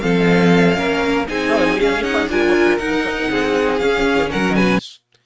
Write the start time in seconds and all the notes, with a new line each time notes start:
0.00 F3 C4 A4 F5
0.74 A#3 C#4 A#4
1.28 C4 D#4 G#4 G#5
1.80 C#4 F5
2.03 D#4 F#5
2.28 D4 F4 A#4 G#5
2.77 D#4 F#5
3.30 C4 G#4
3.78 C#4 F5
4.30 F#3 A#4 F#5
4.55 B4 G#5